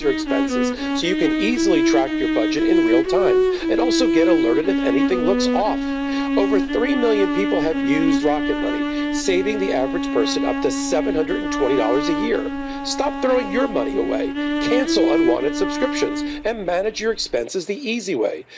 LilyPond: \new Staff \with { instrumentName = "viola" } { \time 4/4 \tempo 4 = 117 dis'8 cis'8 b8 cis'8 dis'4 e'4 | dis'4 e'4 fis'4 e'4~ | e'4 cis'4 b4 cis'4~ | cis'4 d'2 cis'4 |
d'2 cis'2~ | cis'2 d'2 | cis'1 | d'4 e'4 d'2 | }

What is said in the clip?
your expenses so you can easily track your budget in real time and also get alerted if anything looks off. Over 3 million people have used Rocket Money, saving the average person up to $720 a year. Stop throwing your money away, cancel unwanted subscriptions, and manage your expenses the easy way